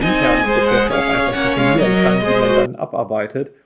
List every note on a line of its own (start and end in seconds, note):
0.00 0.44 C4
0.00 0.43 D#4
0.00 0.45 D#5
0.00 0.66 G#5
0.43 0.88 G#3
0.43 1.31 G#4
0.43 0.89 C5
0.66 0.88 F#5
0.89 1.33 C#4
0.89 2.22 C#5
0.89 1.32 F5
1.31 1.56 A#3
1.31 1.75 C#4
1.31 1.54 F#5
1.56 1.78 G#3
1.56 1.78 F5
1.78 2.20 F#3
1.78 2.22 A#4
1.78 2.66 D#5
2.20 2.65 G#3
2.20 2.45 G#4
2.20 2.66 C5
2.45 2.66 F#4